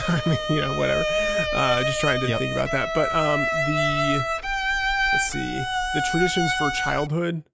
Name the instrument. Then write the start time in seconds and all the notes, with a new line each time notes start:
violin
0.00 D#5
2.66 E5
4.42 G5
5.32 F#5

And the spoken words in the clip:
I mean, you know, whatever. Uh, just trying to Yep. think about that. But um, the let's see the traditions for childhood.